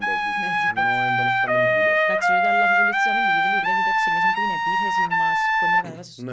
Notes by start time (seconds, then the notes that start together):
0.00 G#5
0.76 G5
1.47 D#5
2.20 F5
2.92 G5
3.63 A5
4.35 A#5
5.10 A5